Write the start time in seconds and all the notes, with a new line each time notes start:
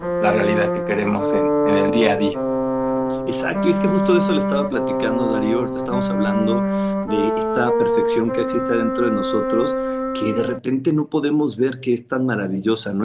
0.00 F3
1.16 D3
2.32 C3
3.53 G3
4.70 C3
5.89 G3
7.06 A3
7.65 A#3
8.26 C4